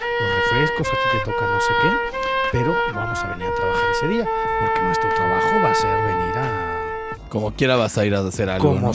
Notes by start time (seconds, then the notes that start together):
0.00 A#4
0.83 C5
1.28 A#4
2.12 C5
2.53 A#4
2.93 F4
3.39 A#4
4.24 A4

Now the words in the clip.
los refrescos, a ti te toca no sé qué, pero no vamos a venir a trabajar ese día, porque nuestro trabajo va a ser venir a... Como quiera vas a ir a hacer algo, Como ¿no?